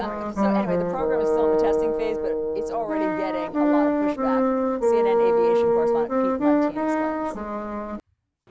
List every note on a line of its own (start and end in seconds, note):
0.00 0.32 G#3
0.35 0.65 G3
0.65 0.96 F3
0.96 2.87 D#3
2.87 3.51 D#4
3.53 4.16 D4
4.16 4.80 C4
4.80 6.07 A#3
6.08 6.38 C4
6.38 6.70 D4
6.75 7.34 D#4
7.34 7.98 G#3